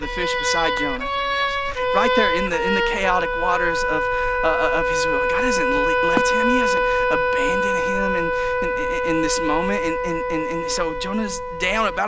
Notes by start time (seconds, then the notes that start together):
0.01 B4
0.99 C#5
1.75 B4
2.51 A#4
3.02 B4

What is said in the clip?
the fish beside Jonah through this. Right there in the, in the chaotic waters of, uh, uh of his will. God hasn't left him, he hasn't abandoned him in, in, in this moment. And, and, and, and so Jonah's down about